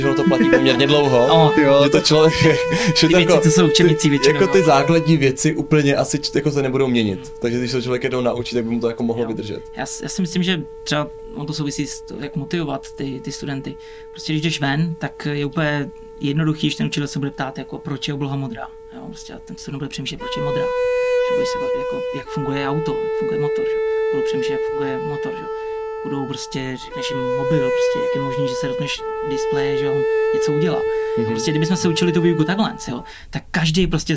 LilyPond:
\new Staff \with { instrumentName = "violin" } { \time 4/4 \tempo 4 = 58 e'4 a'4 b'4 a'4 | b'4 a'2.~ | a'1~ | a'1~ |
a'2.~ a'8 b'8~ | b'4. a'2~ a'8~ | a'2 b'2 | a'1 | }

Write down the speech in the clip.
že ono to platí poměrně dlouho. oh, jo, že to člověk, že ty věci, jako, to jsou učebnicí většinou. Jako ty základní věci úplně asi jako se nebudou měnit. Takže když se člověk jednou naučí, tak by mu to jako mohlo jo. vydržet. Já, já, si myslím, že třeba on to souvisí s to, jak motivovat ty, ty studenty. Prostě když jdeš ven, tak je úplně jednoduchý, že ten učitel se bude ptát, jako proč je obloha modrá Jo, prostě ten student bude přemýšlet, proč je modrá. Že budeš se, jako, jak funguje auto, jak funguje motor. Že? Budou přemýšlet, jak funguje motor. Že? Budou prostě, řekneš jim mobil, prostě, jak je možné, že se dotkneš displeje, že on něco udělá. Mm-hmm. prostě, kdybychom se učili tu výuku takhle, jo, tak každý prostě